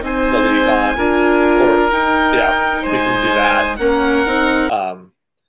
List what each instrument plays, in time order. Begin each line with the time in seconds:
0.00 bassoon C4, viola D#4, oboe C5, violin G#5
0.97 bassoon D4, viola F4, oboe A#4
1.90 viola D#4, bassoon D#4, violin G5
2.82 bassoon G#3, oboe C5, violin G#5
3.76 bassoon A#3, viola C#4, oboe A#4, violin F#5
4.26 bassoon C4, viola D#4